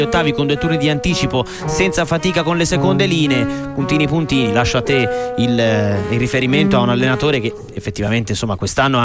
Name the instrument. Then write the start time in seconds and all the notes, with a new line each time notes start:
double bass
0.00 A#3
0.54 B3
1.08 F#3
1.63 D#3
2.17 D#4
2.71 C#3
3.24 C#4
3.78 F#3
4.31 A#3
4.89 B3
5.63 A#3
5.94 G#3
6.50 G3
7.03 G#3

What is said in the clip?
ottavi ottavi con due turni di anticipo senza fatica con le seconde linee, puntini puntini, lascio a te il, eh, il riferimento a un allenatore che effettivamente insomma quest'anno ha